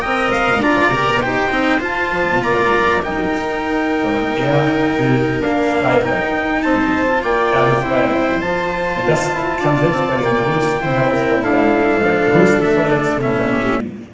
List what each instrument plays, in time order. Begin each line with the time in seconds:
0.00 bassoon C4, cello A#4, viola D#5, trumpet G5
0.31 trumpet F5
0.58 bassoon D4, cello F4, viola D5, trumpet A#5
0.91 bassoon G4, cello A#4
1.21 bassoon D#4, cello G4, viola C5, trumpet G5
1.49 bassoon C4, cello D#4
1.78 bassoon F4, cello F4, trumpet A5
2.12 bassoon F3
2.42 bassoon A#3, viola D5, trumpet A#5
3.02 bassoon D#4, cello D#4, viola A#4, trumpet G5
5.39 cello A#3, bassoon D4, trumpet F5
6.01 cello D#4, bassoon D#4, trumpet G5
6.62 bassoon C4, viola C5, trumpet A5
7.07 cello F4
7.22 bassoon A#3, viola D5, trumpet G5
7.81 bassoon C4, cello E4, viola C5
8.40 bassoon F3, cello F4, trumpet A5
9.01 bassoon F4
9.33 bassoon E4
9.59 bassoon D4, viola D5
9.91 bassoon C4
10.21 bassoon A#3, trumpet G5
10.81 bassoon C4, cello E4, viola C5
11.12 viola A#4
11.41 bassoon D4, viola A4, trumpet F5
12.00 bassoon F3, cello D4
12.32 bassoon G3
12.61 bassoon A3, trumpet E5
12.89 trumpet D5
13.21 bassoon A2, cello C#4, trumpet E5
13.51 viola G4